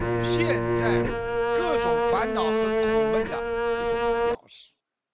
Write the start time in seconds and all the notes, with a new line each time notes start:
0.00 A#2
1.09 A#3
2.17 A3
3.26 A#3